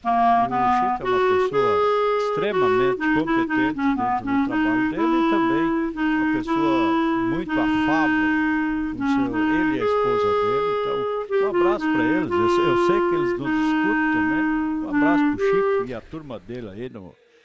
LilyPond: \new Staff \with { instrumentName = "clarinet" } { \time 4/4 \tempo 4 = 121 ais4 b4 fis'4 gis'4~ | gis'4 fis'4 dis'8 e'8 dis'8 cis'8 | b8 cis'8 dis'4 e'2 | dis'4 e'2 dis'4~ |
dis'2 cis'8. dis'4 gis'16~ | gis'2~ gis'8. g'8 f'8 dis'16~ | dis'8. f'2~ f'16 dis'4~ | dis'2 d'4 g'4 | }